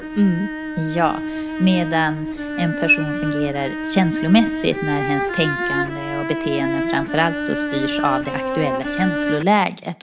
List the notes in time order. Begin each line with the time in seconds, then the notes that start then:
0.00 D#4
2.35 D4
3.53 D#4
4.71 G4
5.28 F4
5.88 E4
7.06 D4
8.24 C4
8.82 D4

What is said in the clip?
Mm. Ja, medan en person fungerar känslomässigt när hens tänkande och beteenden framförallt då styrs av det aktuella känsloläget.